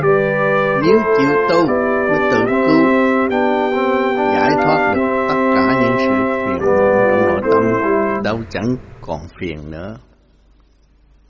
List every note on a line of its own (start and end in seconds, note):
0.00 0.83 G3
0.00 0.82 G4
0.00 0.84 B4
0.00 0.81 D5
0.81 1.65 A3
0.81 1.26 E4
0.81 1.65 A4
0.81 1.63 C5
1.26 1.67 F4
1.65 2.49 B3
1.65 2.07 E4
1.65 6.99 G4
1.65 2.46 D5
2.07 2.48 D4
2.46 3.29 C4
2.46 3.30 C4
2.46 3.28 E5
3.29 4.94 B3
3.29 3.71 D4
3.29 4.53 G5
3.73 4.14 C4
4.16 4.97 D4
4.57 4.94 F5
4.94 6.58 C4
4.94 6.61 C4
4.94 6.59 E5
6.59 7.41 G3
6.59 7.40 B3
6.59 7.42 D5
7.00 7.41 F4
7.40 7.84 A3
7.40 7.81 C4
7.40 8.23 E4
7.40 8.24 C5
7.83 8.25 G3
7.83 8.24 E4